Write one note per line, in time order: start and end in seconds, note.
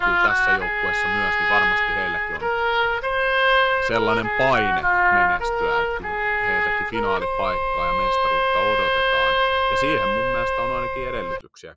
0.00 0.28 F4
0.28 0.58 F#4
0.60 2.40 G#4
2.41 3.01 A#4
3.02 3.92 C5
3.92 4.22 A#4
4.22 4.52 G#4
4.52 4.81 F#4
4.81 5.39 F4
5.39 5.99 A#4
6.02 6.92 G#4
6.92 7.20 A#4
7.20 11.40 C5